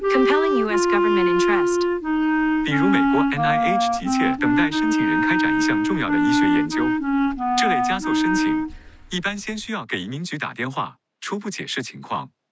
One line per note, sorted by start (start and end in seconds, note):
0.00 0.67 G4
0.69 2.00 F4
2.00 2.67 D#4
2.67 3.33 C#4
3.33 4.00 A#3
4.03 4.36 C4
4.38 4.69 D4
4.69 6.02 D#4
6.04 6.68 D4
6.68 6.99 D#4
6.99 7.33 C#4
7.35 8.00 B3
8.00 8.66 D#4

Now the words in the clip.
compelling U.S. government interest. 比如，美国 NIH 急切等待申请人开展一项重要的医学研究。这类加速申请一般先需要给移民局打电话，初步解释情况，